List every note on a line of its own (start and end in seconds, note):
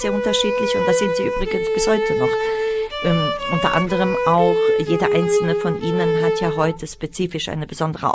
0.00 1.44 B4
1.44 2.89 A4
2.90 3.38 D5
3.38 3.87 C#5
3.88 4.36 B4
4.37 4.85 A4
4.85 5.80 G#4
5.80 6.77 A4